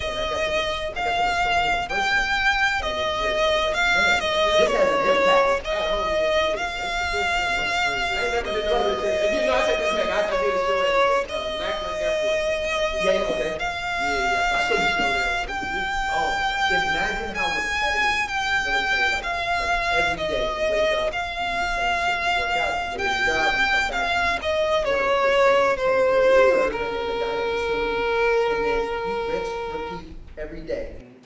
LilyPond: \new Staff \with { instrumentName = "violin" } { \time 4/4 \tempo 4 = 64 dis''4 f''4 g''4 dis''4 | f''8 dis''8 cis''4 dis''4 f''4~ | f''4 dis''2 cis''4 | dis''2~ dis''8 f''4.~ |
f''8 g''2 gis''4 g''8~ | g''8 f''4 dis''4 f''4.~ | f''8 g''4 f''8 dis''8 cis''4 c''8~ | c''8 ais'2.~ ais'8 | }